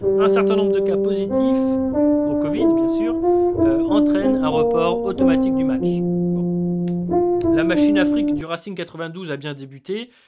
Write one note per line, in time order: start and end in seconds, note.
0.01 1.29 G3
1.29 1.93 C4
1.93 2.57 D4
2.59 3.22 E4
3.22 3.55 F4
3.57 3.88 E4
3.88 4.20 D4
4.22 4.50 C4
4.50 5.15 A#3
5.18 5.79 C4
5.79 7.09 F3
7.10 7.43 F4
7.43 7.73 E4
7.73 8.37 D4